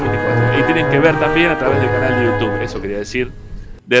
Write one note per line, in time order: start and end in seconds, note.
0.00 0.27 G#2
0.00 1.10 B3
0.00 2.78 D#4
0.00 1.10 G#4
0.27 0.55 A#2
0.57 0.82 B2
0.82 1.10 C#3
1.10 1.66 D#3
1.10 1.65 A#3
1.10 1.66 G4
1.65 2.79 G#2
1.65 2.75 B3
1.65 2.76 G#4